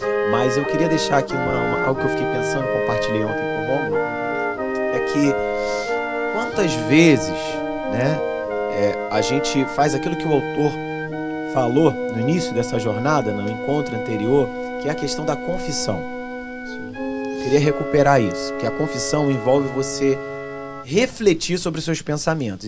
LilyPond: <<
  \new Staff \with { instrumentName = "trumpet" } { \time 4/4 \tempo 4 = 92 dis''2 f''4 g''4 | dis''4 g''4 f''4 dis''4 | f''2 g''2~ | g''4 f''2 g''4~ |
g''4 fis''2.~ | fis''1~ | fis''2 gis''4 e''4~ | e''1 | }
  \new Staff \with { instrumentName = "horn" } { \time 4/4 c''4 ais'4 gis'4 g'4 | c''4 ais'4. gis'8 g'4 | c''4 ais'2. | c''2 ais'2~ |
ais'2 b'2~ | b'1~ | b'4. a'8 gis'2~ | gis'1 | }
  \new Staff \with { instrumentName = "trombone" } { \time 4/4 gis'4 dis'4 d'4 dis'4~ | dis'2 d'4 dis'4~ | dis'4 d'4 dis'2~ | dis'2 d'4 dis'4~ |
dis'1~ | dis'1~ | dis'2. cis'4~ | cis'1 | }
  \new Staff \with { instrumentName = "tuba" } { \time 4/4 gis4 g4 f4 dis4 | gis4 dis4 ais4 c'8 ais8 | gis4 ais4 dis4 dis'8 d'8 | c'8 ais8 gis4 ais4 dis4~ |
dis4 dis'4 b2~ | b1~ | b2 c'4 cis'4~ | cis'2 cis2 | }
>>